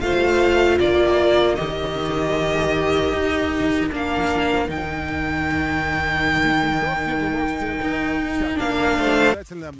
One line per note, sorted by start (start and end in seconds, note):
0.00 0.79 A3
0.00 1.56 F4
0.00 0.81 C5
0.00 0.78 F5
0.79 1.57 A#3
0.79 8.98 A#4
0.79 1.55 D5
1.55 3.12 D#3
1.55 3.90 G4
1.55 3.88 D#5
3.12 3.90 D#4
3.90 4.68 A#3
3.90 4.67 D4
3.90 4.70 F5
4.67 7.80 D#3
4.67 8.55 D#4
4.67 8.59 G5
7.81 8.59 D#4
8.55 8.98 A#3
8.55 9.33 D4
8.55 9.34 F5
8.98 9.34 A3
8.98 9.34 C5